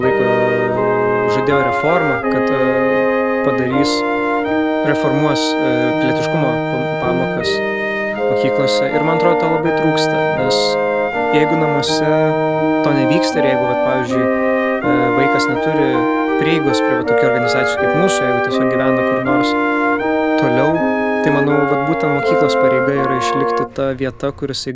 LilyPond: <<
  \new Staff \with { instrumentName = "trumpet" } { \time 4/4 \tempo 4 = 81 dis''4 c''4 f''4 dis''4~ | dis''4 f''4 g''2~ | g''2 dis''4 f''4~ | f''4 g''4 f''2 |
g''2. dis''4 | f''4 g''2 f''4 | g''4 dis''4 f''4 g''4 | gis''4 f''2 cis''4 | }
  \new Staff \with { instrumentName = "horn" } { \time 4/4 ais'4 gis'4. ais'8 c''4~ | c''4 ais'2.~ | ais'2. c''4 | ais'2 c''4 ais'4~ |
ais'4. c''8 d''4 c''4 | ais'2~ ais'8 c''8 d''4~ | d''4 c''4 ais'2 | gis'4. ais'8 c''4 ais'4 | }
  \new Staff \with { instrumentName = "trombone" } { \time 4/4 dis'2 f'8 g'8 gis'4~ | gis'4 f'4 dis'2~ | dis'1 | d'4 dis'2 d'4 |
dis'2 d'4 g'4 | f'4 dis'8 f'8 g'8 a'8 ais'8 gis'8 | g'2 f'4 dis'4~ | dis'4 cis'4 c'4 f'4 | }
  \new Staff \with { instrumentName = "tuba" } { \time 4/4 g4 gis4 cis'4 c'4~ | c'4 d'4 dis'2 | dis4. f8 g4 gis4 | ais4 dis4 gis4 ais4 |
dis4 dis'4 b4 c'4 | d'4 dis'2 ais4 | b4 c'4 d'4 dis'4 | c'4 cis'4 a4 ais4 | }
>>